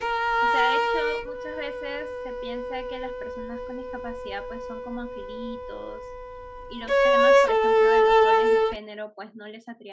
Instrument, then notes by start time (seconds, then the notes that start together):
violin
0.01 A#4
1.24 B4
6.88 C#5
7.47 A4